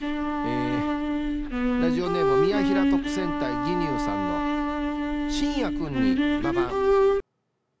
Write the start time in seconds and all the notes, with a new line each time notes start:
0.00 D4
1.51 B3
2.04 G4
2.51 C#4
3.03 D4
5.92 C4
6.17 D4
6.42 E4
6.53 F4
6.69 G4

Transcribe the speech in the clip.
えー、ラジオネーム宮平特選隊義乳さんの「深夜くんにババン」